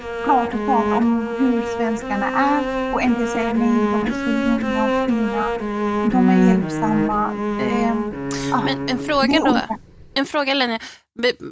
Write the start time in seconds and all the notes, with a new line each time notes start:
0.00 A#3
0.52 G#3
1.02 A#3
2.01 C4
3.07 A#3
3.55 G#3
4.09 C#4
4.61 C4
5.08 A#3
5.60 G#3
6.12 F#3
6.61 D#3
7.11 G#3
8.11 C#3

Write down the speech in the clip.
prat och tal om hur svenskarna är. Och en del säger nej, de är så lugna och fina. De är hjälpsamma. Det, ah, Men en fråga då. En fråga Lenny,